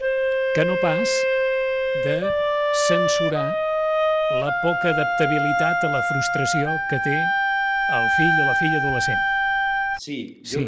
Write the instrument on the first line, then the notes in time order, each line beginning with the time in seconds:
clarinet
0.00 C5
2.21 D5
3.33 D#5
4.44 F5
6.64 G5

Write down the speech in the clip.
que no pas de censurar la poca adaptabilitat a la frustració que té el fill o la filla adolescent. Sí, jo sí.